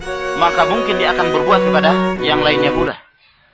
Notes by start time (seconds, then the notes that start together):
0.00 A#3 F#4 C#5 F#5
0.73 B3 D#5
1.10 B4
1.44 F#3 C#5
1.81 A#4
2.17 B2 D#4 F#4 B4